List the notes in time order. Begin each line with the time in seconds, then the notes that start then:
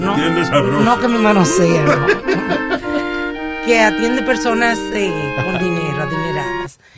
0.00 F3 C4 A4 F5
0.55 G3 G4 A#4 D#5
1.10 A3 F4 C5
1.66 A#3 A#4 D5
2.20 C4 D#4 A4 C5
2.80 D4 F4 A#4 F5
3.33 D#4 G5
4.43 G3 A#5
4.99 G#3 C5 G#5
5.57 F3 G#4 C#5
6.11 F#3 F#4 A#5
6.41 F4